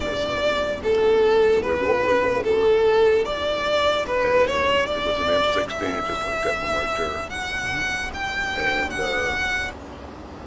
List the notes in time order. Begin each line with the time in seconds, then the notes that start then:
0.00 D5
0.83 A4
1.62 B4
2.44 A4
3.25 D5
4.07 B4
4.47 C#5
4.85 D5
5.69 E5
7.29 F#5
8.13 G5
8.90 F#5